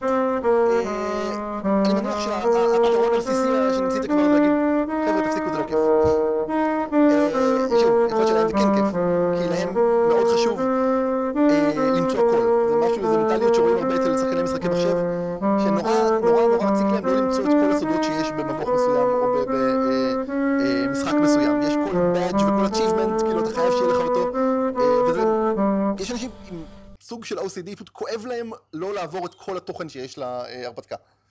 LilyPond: \new Staff \with { instrumentName = "bassoon" } { \time 4/4 \tempo 4 = 74 c'8 ais8 gis4 g8 gis8 ais4 | c'4 d'4 dis'4 dis4 | dis'8 d'8 c'8 ais8 a8 g8 f4 | ais4 c'4 d'8 c'8 ais4 |
a8 ais8 c'4 f4 g8 a8 | ais8 g8 c'8 d'8 dis'4 b4 | c'4 cis'4 d'4 f8 g8 | a4 b4 c'8 b8 a8 g8 | }